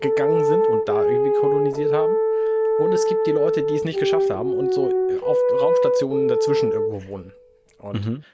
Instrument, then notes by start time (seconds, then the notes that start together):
horn
0.00 A4
0.86 G#4
1.73 A4
3.92 G4
4.38 F#4
5.21 B4
6.09 A4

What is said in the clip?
gegangen sind und da irgendwie kolonisiert haben. Und es gibt die Leute, die es nicht geschafft haben und so auf Raumstationen dazwischen irgendwo wohnen. Und Mhm.